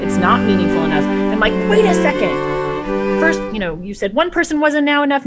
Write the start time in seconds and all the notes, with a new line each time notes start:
0.00 G2 B3 D4 G4
0.71 G3
1.42 F#3 A3 C5
1.81 E4
2.11 D3 D4 F#4
2.83 G3 G4 B4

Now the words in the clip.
It's not meaningful enough. Then I'm like, wait a second. First, you know, you said one person wasn't now enough.